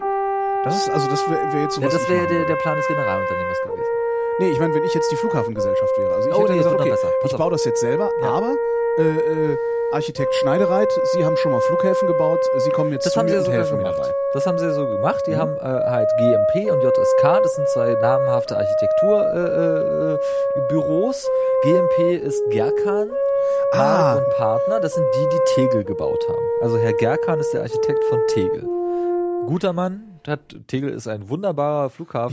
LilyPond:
\new Staff \with { instrumentName = "horn" } { \time 4/4 \tempo 4 = 65 g'2 c''2 | ais'2 c''2 | ais'2. c''4~ | c''2 cis''2~ |
cis''4 dis''4 c''4 cis''4 | dis''4 cis''2 c''4 | gis'4 cis''2 c''4 | ais'2 a'4 f'4 | }